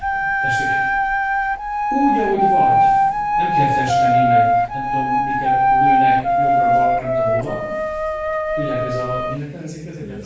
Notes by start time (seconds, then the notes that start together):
0.00 G5
1.56 G#5
2.35 G5
3.10 G#5
3.88 F5
4.68 G#5
5.44 G5
6.23 F5
7.03 E5
7.45 D#5